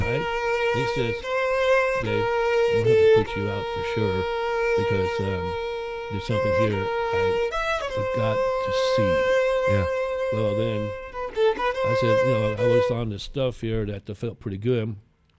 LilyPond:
\new Staff \with { instrumentName = "violin" } { \time 4/4 \tempo 4 = 148 ais'2. c''4~ | c''4 ais'2 a'4 | ais'1~ | ais'2.~ ais'8 c''8~ |
c''8 ais'2 e''8. cis''16 c''8~ | c''1~ | c''2.~ c''8 b'8 | a'8 b'8 c''2 b'4 | }